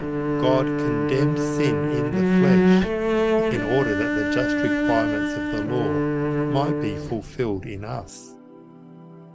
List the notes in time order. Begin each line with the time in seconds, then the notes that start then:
0.00 D3
2.11 F#3
2.83 A3
3.55 D4
5.66 D3